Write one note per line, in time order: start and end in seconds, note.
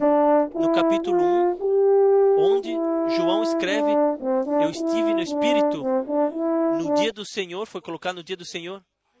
0.00 0.51 D4
0.54 1.04 E4
1.04 1.56 F4
1.59 2.63 G4
2.63 3.66 E4
3.66 4.18 D4
4.19 4.45 C4
4.45 4.71 D4
4.74 5.26 E4
5.26 5.78 D4
5.78 6.05 C4
6.07 6.31 D4
6.31 6.83 E4
6.83 7.09 D4